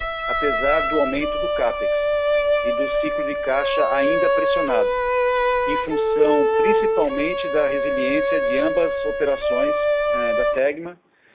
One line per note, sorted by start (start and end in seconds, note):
0.00 1.17 E5
1.20 3.52 D5
3.52 4.68 C#5
4.68 5.86 B4
5.90 7.07 A4
7.07 9.41 C#5
9.41 10.58 D5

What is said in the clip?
apesar do aumento do CAPEX e do ciclo de caixa ainda pressionado, em função principalmente da resiliência de ambas operações eh, da Tegma,